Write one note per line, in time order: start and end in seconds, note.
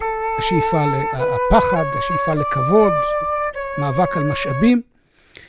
0.00 1.17 A4
1.18 1.76 B4
1.76 2.35 C#5
2.35 3.53 D5
3.53 4.70 C#5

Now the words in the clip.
השאיפה, הפחד, השאיפה לכבוד, מאבק על משאבים,